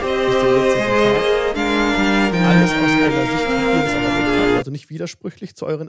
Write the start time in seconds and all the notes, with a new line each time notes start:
0.00 C4 G4 C5
0.06 D#5
0.77 G#3 G#4
1.17 A#3
1.54 G#3 D4 A#4 F5
1.96 G3
2.31 F3 D#4 G5
2.67 D#3
3.09 A#3 F5
3.45 C4
3.86 A#2 D4
4.24 G#4